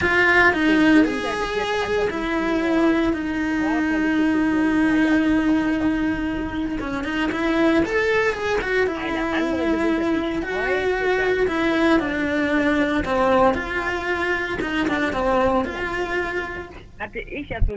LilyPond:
\new Staff \with { instrumentName = "cello" } { \time 4/4 \tempo 4 = 115 f'4 dis'4 gis'2 | e'2 dis'2~ | dis'1~ | dis'4 cis'8 dis'8 e'4 a'4 |
gis'8 fis'8 e'2. | fis'2 e'4 d'4~ | d'4 c'4 f'2 | dis'8 d'8 c'4 f'2 | }